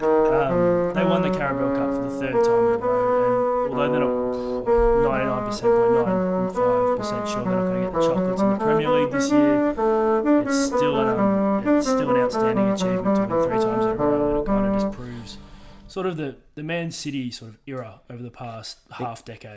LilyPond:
\new Staff \with { instrumentName = "bassoon" } { \time 4/4 \tempo 4 = 129 dis4 f4 fis4 cis4~ | cis4 ais4 b2 | b,2 ais4 gis4 | ais4 fis4 b4 gis4 |
fis4 e8 fis8 g8 a8 b8 cis'8 | d'4 a4 d'8 cis'8 b8 a8 | g4 d'8 c'8 b8 a8 g8 fis8 | g8 e8 a4 d4 g4 | }